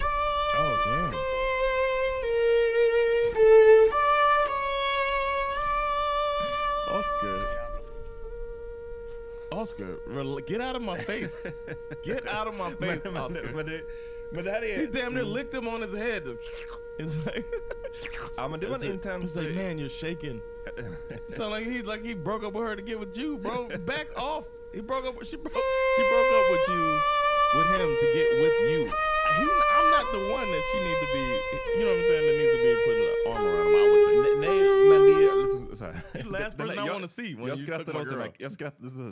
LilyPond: \new Staff \with { instrumentName = "viola" } { \time 4/4 \tempo 4 = 54 d''4 c''4 ais'4 a'8 d''8 | cis''4 d''2 ais'4~ | ais'1~ | ais'1~ |
ais'1~ | ais'2. c''4 | d''4 ais'4 dis''8 d''8 c''4~ | c''8 ais'4. gis'4 g'4 | }